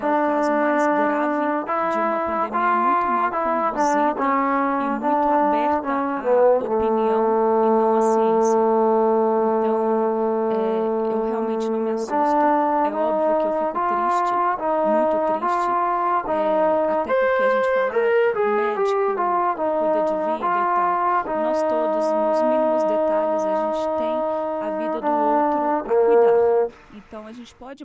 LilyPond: \new Staff \with { instrumentName = "trombone" } { \time 4/4 \tempo 4 = 72 d'2 e'4 f'4 | e'8 d'8 cis'4 d'4 cis'8 b8 | a1~ | a2~ a8 d'4 dis'8~ |
dis'8 f'4 dis'4 f'4 dis'8~ | dis'8 c''4 ais'8 gis'8 g'8 f'8 dis'8~ | dis'8 f'4 dis'2~ dis'8~ | dis'2 d'4 ais4 | }